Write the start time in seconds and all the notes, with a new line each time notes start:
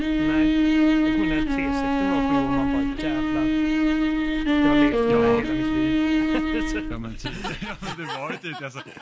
0.00 D#4
1.46 C#4
2.98 D#4
4.46 D4
4.92 A#3
5.43 D#4